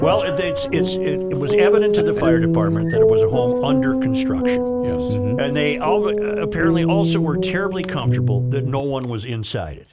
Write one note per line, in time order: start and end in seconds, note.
0.00 0.73 C#4
0.74 1.46 F#3
1.46 2.19 G#3
2.21 2.93 E3
2.93 3.30 A3
3.32 3.67 B3
3.67 4.39 C4
4.39 5.84 B3
5.84 6.57 G#3
6.59 7.32 E3
7.32 8.04 F#3
8.04 8.77 B2